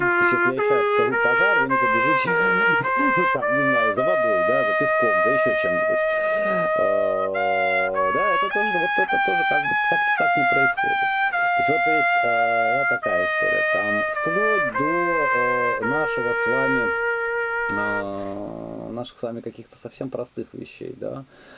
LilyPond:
\new Staff \with { instrumentName = "trumpet" } { \time 4/4 \tempo 4 = 106 f'4 gis'4 ais'4 c''4 | ais'4 c''4 d''4 dis''4~ | dis''1~ | dis''4 f''4 cis''4 gis''4 |
g''4 gis''4 f''4 g''4 | f''2. dis''4~ | dis''4 d''4 c''2 | ais'1 | }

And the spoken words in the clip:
То есть, если я сейчас скажу пожар, вы не побежите, ну там, не знаю, за водой, да, за песком, за еще чем-нибудь. Э, да, это тоже, вот это тоже как бы как-то так не происходит. То есть, вот есть да, такая история. Там вплоть до нашего с вами наших с вами каких-то совсем простых вещей, да,